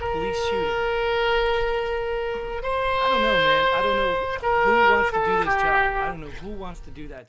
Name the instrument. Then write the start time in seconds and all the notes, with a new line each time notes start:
oboe
0.00 A#4
2.62 C5
4.42 A#4
5.12 A4
5.45 G4